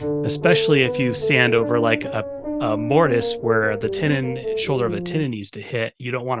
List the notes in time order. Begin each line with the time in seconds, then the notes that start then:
0.00 D3
0.41 A3
0.83 B3
1.20 A3
1.61 D4
2.02 C#4
2.43 D4
3.02 C4
3.19 A#3
3.42 A3
3.62 A#3
3.83 G3
4.03 C4
4.23 A#3
4.42 A3
4.65 G3
4.83 F3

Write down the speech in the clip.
especially if you sand over like a, a mortise where the tenon shoulder of the tenon needs to hit you don't want